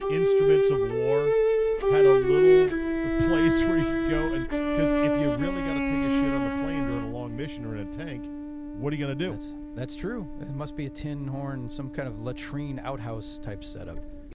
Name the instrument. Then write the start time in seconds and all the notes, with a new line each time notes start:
viola
0.00 G4
0.90 A4
1.81 G4
2.23 F#4
2.69 E4
4.50 D4
5.38 C#4
7.12 D4